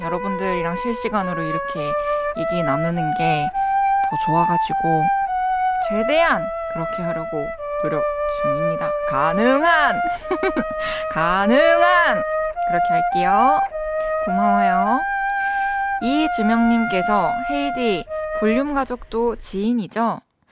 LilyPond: \new Staff \with { instrumentName = "flute" } { \time 4/4 \tempo 4 = 103 b'2 cis''4 d''4 | e''4 fis''4 g''4 a''4 | g''4 fis''4 e''8 fis''16 e''4~ e''16~ | e''4 d''2.~ |
d''8 f''4 dis''2 d''8~ | d''8 dis''4 f''4 g''4 dis''8~ | dis''8 f''4 g''2 f''8~ | f''2. dis''4 | }